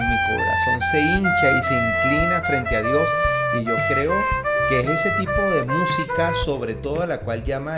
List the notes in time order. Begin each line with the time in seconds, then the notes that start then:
0.00 G5
0.38 A5
0.79 G5
1.23 F5
1.62 E5
2.43 F5
2.64 E5
2.82 D5
3.65 E5
4.08 C5
4.43 D5
4.85 E5
5.26 D5
5.68 C5
6.08 B4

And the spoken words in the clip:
mi corazón se hincha y se inclina frente a Dios y yo creo que es ese tipo de música, sobre todo a la cual llama